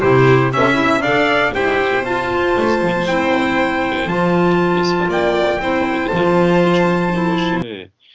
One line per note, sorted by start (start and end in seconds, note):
0.00 0.52 C3
0.00 0.52 E4
0.00 0.51 G4
0.00 0.51 C5
0.52 1.00 C#4
0.52 0.73 A4
0.52 1.01 E5
0.52 1.02 E5
0.73 0.99 E4
1.00 1.51 D4
1.00 1.52 A4
1.00 1.52 D5
1.00 1.52 F5
1.52 2.04 E4
1.52 2.03 G4
1.52 5.09 C5
1.52 2.04 G5
2.03 3.05 F4
2.03 2.55 F4
2.03 3.07 A5
2.57 2.81 A3
2.81 3.06 F3
3.06 4.06 C4
3.06 4.07 E4
3.06 4.08 G5
4.06 5.08 F3
4.06 5.60 F4
4.06 5.10 A5
5.08 5.59 A#3
5.08 5.60 D5
5.08 6.07 G5
5.59 6.10 C4
5.59 6.11 E4
5.59 7.62 C5
6.07 7.62 F3
6.07 7.60 A5
6.15 7.12 F4
7.12 7.62 E4